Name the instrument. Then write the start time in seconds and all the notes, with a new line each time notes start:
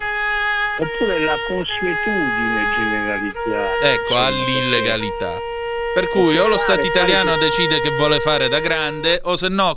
oboe
0.00 G#4
0.81 A#4
1.69 G#4
3.34 A#4
4.14 C5
4.98 A#4